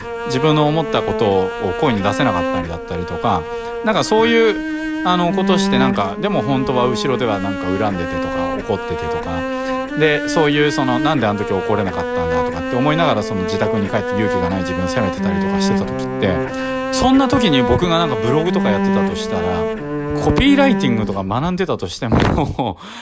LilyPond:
\new Staff \with { instrumentName = "cello" } { \time 4/4 \tempo 4 = 91 ais4 a4 ais4 c'4 | ais2 dis'2 | g4 gis2 cis'4 | c'4 ais4 c'4 d'4 |
dis'4 ais4 b4 c'4 | a4 b4 c'4 g4 | c4 c'4 b4 a4 | g4 a4 d4 g4 | }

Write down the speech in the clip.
自分の思ったことを声に出せなかったりだったりとか、なんかそういう、あの、ことしてなんか、でも本当は後ろではなんか恨んでてとか怒っててとか、で、そういうその、なんであの時怒れなかったんだとかって思いながらその自宅に帰って勇気がない自分を責めてたりとかしてた時って、そんな時に僕がなんかブログとかやってたとしたら、コピーライティングとか学んでたとしても